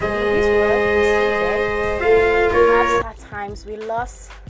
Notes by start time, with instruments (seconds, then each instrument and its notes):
0.00 tuba G#3, cello G#4, viola C5, trumpet D#5
1.99 tuba A3, cello F4, trumpet F5
2.51 tuba A#3, viola A#4, trumpet C#5